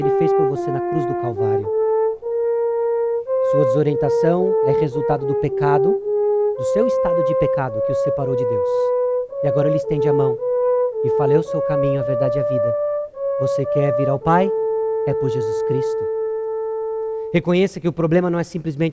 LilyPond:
\new Staff \with { instrumentName = "horn" } { \time 4/4 \tempo 4 = 110 g'4 f'4. g'8 a'4 | ais'2 c''4 ais'4 | a'4 ais'8 gis'8 g'4 gis'4 | c''2 cis''4 b'4~ |
b'4 cis''4 a'4 b'4 | a'4 cis''4 d''2 | cis''4 d''4 a'2~ | a'1 | }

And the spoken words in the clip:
ele fez por você na cruz do Calvário. Sua desorientação é resultado do pecado, do seu estado de pecado que o separou de Deus. E agora ele estende a mão e fala: Eu sou o caminho, a verdade e a vida. Você quer vir ao Pai? É por Jesus Cristo. Reconheça que o problema não é simplesmente